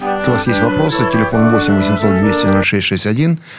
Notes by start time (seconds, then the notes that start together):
0.00 G2 B3 D4 G4
0.22 C4 A4
0.45 G3 D4 G4 B4
0.67 F#3 B4
0.86 E3 E4 A4 C#5
1.11 G4
1.31 D3 A3 F#4 D5
1.56 D4
1.67 E5
1.76 G3 B4
1.97 A3 C#4 A4
2.21 A#3 D4 D5
2.44 G4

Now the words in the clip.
Если у вас есть вопросы, телефон 8 800 200 0661,